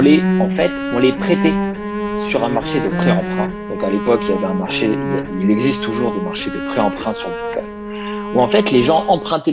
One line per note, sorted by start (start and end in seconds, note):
0.00 0.57 F#3
0.60 1.16 C#4
1.16 1.74 G3
1.75 2.33 G#3
2.35 2.61 C#3
2.61 2.90 D#3
2.90 3.19 F3
3.20 3.49 F#3
3.49 4.65 G#3
4.67 5.25 C#3
5.25 6.38 G#3
6.38 6.96 C#4
7.01 7.58 A#3
7.58 9.32 G#3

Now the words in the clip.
les, en fait, on les prêtait sur un marché de prêt-emprunt. Donc à l'époque, il y avait un marché, il existe toujours des marchés de prêt-emprunt sur le bitcoin, où en fait les gens empruntaient